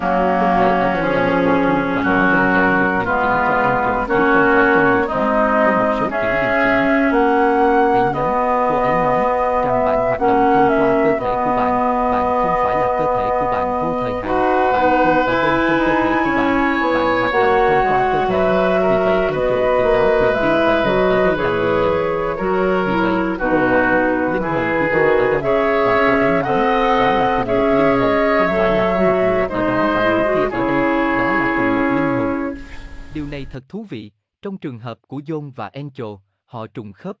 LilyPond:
<<
  \new Staff \with { instrumentName = "flute" } { \time 4/4 \tempo 4 = 59 fis'4 gis'4 ais'4 b'4 | cis''4 dis''4 e''4 fis''4 | dis''4. e''8 fis''8 e''8 dis''4~ | dis''2 fis''4 gis''4~ |
gis''4 fis''4 e''4 dis''4 | e''8 dis''8 cis''2 b'4~ | b'4 e''4 fis''4 e''8 dis''8 | e''4 dis''4 cis''2 | }
  \new Staff \with { instrumentName = "oboe" } { \time 4/4 cis'2 fis'4 f'4 | fis'4 dis'4 gis'4 fis'4~ | fis'1~ | fis'2 b'2 |
cis''2 b'8 ais'8 b'4~ | b'2 ais'4 fis'4 | gis'4 cis''4 dis''4 cis''4~ | cis''4 c''4 gis'2 | }
  \new Staff \with { instrumentName = "clarinet" } { \time 4/4 ais4 cis'2 b4 | cis'4 gis4 cis'2 | b2 cis'4 b4~ | b2 fis'8 dis'8 e'4~ |
e'4 fis'2. | e'8 fis'8 gis'4 fis'8 e'8 dis'4 | e'8 fis'8 gis'4 a'4 gis'4 | a'8 fis'8 dis'8 e'16 fis'16 e'2 | }
  \new Staff \with { instrumentName = "bassoon" } { \time 4/4 fis4 f4 fis4 gis4 | ais4 c'4 cis'4 ais4 | b2 ais4 b4~ | b2 dis'8 b8 e'8 dis'8 |
cis'8 b8 ais8 gis8 fis4 b8 ais8 | gis8 fis8 e4 fis4 b,4 | e8 dis8 cis8 cis'8 c'4 cis'4 | fis4 gis4 cis4 cis'4 | }
>>